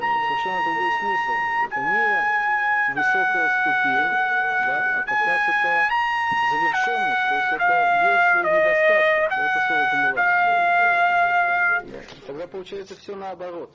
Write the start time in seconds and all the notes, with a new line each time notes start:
0.00 A#5
1.70 G#5
2.95 F#5
5.06 G#5
5.90 A#5
6.73 F#5
7.59 F5
8.43 D#5
9.30 F#5
10.16 F5